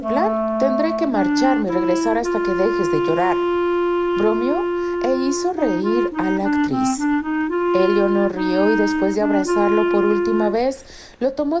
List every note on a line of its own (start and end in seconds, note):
0.00 1.11 A3
1.11 1.65 D4
1.65 2.21 E4
2.21 5.54 F4
5.54 5.82 D#4
5.82 6.09 F4
6.11 6.39 D#4
6.41 6.68 D4
6.68 6.96 C4
6.96 7.21 D4
7.21 7.48 D#4
7.48 8.32 F4
8.33 9.16 D#4
9.18 9.44 D4
9.44 10.56 F4